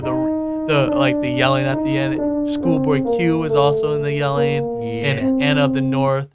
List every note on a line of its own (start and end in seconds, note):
0.02 0.85 D#4
0.85 1.72 D4
1.72 2.16 D#4
2.17 2.61 D4
2.62 3.04 C4
3.04 3.47 A#3
3.47 4.34 A3
4.34 5.20 A#3
5.20 6.07 C4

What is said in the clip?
the the like the yelling at the end. Schoolboy Q is also in the yelling, yeah. and Anna of the North.